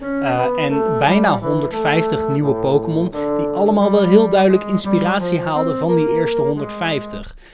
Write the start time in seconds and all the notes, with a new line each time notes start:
0.00 C#4
0.35 B3
0.68 A3
1.06 G3
1.40 E3
1.71 A3
2.39 A2
3.12 D3
3.78 G3
4.47 G#3
4.84 G3
5.18 F3
5.52 C4
5.86 A#3
6.54 G#3